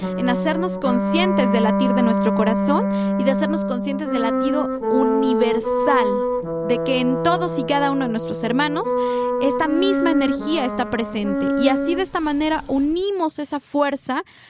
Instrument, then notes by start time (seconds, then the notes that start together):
bassoon
0.00 F#3
0.83 G3
4.03 C4
4.80 A3
5.61 B3
6.41 E3
8.81 B3
9.62 C#4
10.38 G#3
11.22 C#4